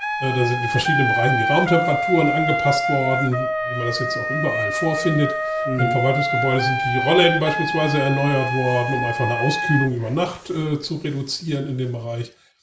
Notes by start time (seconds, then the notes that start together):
0.00 G#5
0.84 G5
1.66 F5
3.32 D#5
5.78 F5
6.57 G5
7.44 G#5